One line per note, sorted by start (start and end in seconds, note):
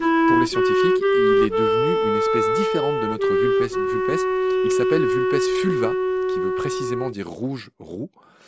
0.00 0.47 E4
0.51 0.99 F#4
0.99 1.48 G4
1.49 3.18 A4
3.18 3.67 G4
3.70 7.13 F#4